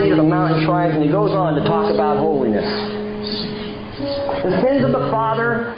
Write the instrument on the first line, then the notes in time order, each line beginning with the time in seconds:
tuba
0.00 D#3
1.59 G#3
3.99 C#4
4.78 C#3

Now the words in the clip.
eat of the mountain shrines, and he goes on to talk about holiness. The sins of the father